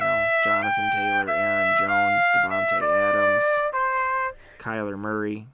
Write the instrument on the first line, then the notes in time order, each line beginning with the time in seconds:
trumpet
0.00 E5
0.62 G5
1.27 E5
1.88 F5
2.50 E5
2.80 D5
3.73 C5